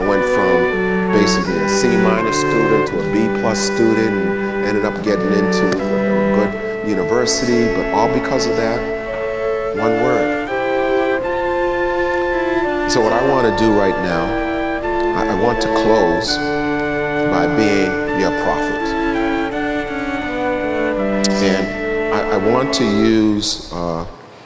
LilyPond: <<
  \new Staff \with { instrumentName = "trumpet" } { \time 4/4 \tempo 4 = 83 d''4. cis''8 b'4 c''4 | b'2. d''4 | e''1~ | e''4. f''4 g''4 a''8~ |
a''2.~ a''8 g''8~ | g''8 a''2 fis''4.~ | fis''4 a''4. g''8 fis''4~ | fis''4 e''2. | }
  \new Staff \with { instrumentName = "horn" } { \time 4/4 b'4 a'4 g'4 fis'4 | g'2. a'4 | b'4 a'2.~ | a'8 cis''4 d''4 c''4.~ |
c''4. d''2~ d''8~ | d''4 cis''16 b'16 cis''4 a'4.~ | a'1 | b'2 a'4. g'8 | }
  \new Staff \with { instrumentName = "viola" } { \time 4/4 fis'4. e'8 d'2~ | d'1~ | d'2 cis'2~ | cis'8 a'2 g'4 f'8~ |
f'2.~ f'8 e'8~ | e'8 f'8 e'16 d'16 e'4 d'4.~ | d'2 e'4 d'4~ | d'2. cis'4 | }
  \new Staff \with { instrumentName = "cello" } { \time 4/4 b4 fis4 g8 fis8 d4 | g2. fis4 | g4 a2.~ | a4. d'4 e'4 f'8~ |
f'4 e'8 d'8 c'8 ais4.~ | ais8 a2 d4.~ | d4 d'4 cis'4 d'8 cis'8 | b8 a8 g4 a2 | }
>>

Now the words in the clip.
went from basically a C minus student to a B plus student and ended up getting into a good university, but all because of that one word. So, what I want to do right now, I, I want to close by being your prophet. And I, I want to use uh,